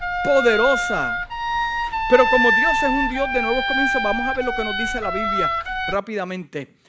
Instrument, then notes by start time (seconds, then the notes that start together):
oboe
0.00 F5
1.30 A#5
1.91 A5
3.14 G5
4.39 F#5
5.01 E5
5.64 F#5